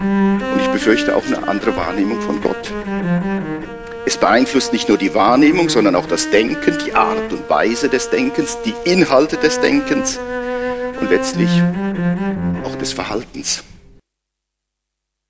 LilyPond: \new Staff \with { instrumentName = "cello" } { \time 4/4 \tempo 4 = 148 g4 c'4 d'4 dis'8 d'8 | c'8 ais8 gis4 ais8 gis8 g8 f8 | g8 dis8 ais2.~ | ais4 dis2 dis'4 |
d'4 a4 ais2~ | ais2. b4 | c'4 b2 c'4 | f4 g8 f8 g8 f,8 c4 | }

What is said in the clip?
und ich befürchte auch eine andere Wahrnehmung von Gott. Es beeinflusst nicht nur die Wahrnehmung, sondern auch das Denken, die Art und Weise des Denkens, die Inhalte des Denkens und letztlich auch des Verhaltens.